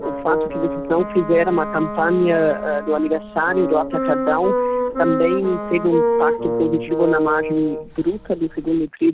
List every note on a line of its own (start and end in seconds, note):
0.00 0.24 C#3
0.24 0.47 D#3
0.47 0.96 C#3
0.96 3.42 G#3
3.45 3.90 C#3
3.90 4.39 C4
4.41 4.90 B3
4.93 5.41 C4
5.41 5.89 G#3
5.89 6.37 A#3
6.37 6.86 A#2
6.86 7.84 D#3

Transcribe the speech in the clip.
o fato que vocês não fizeram uma campanha uh, do aniversário do Atacadão também teve um impacto positivo na margem bruta do segundo TRI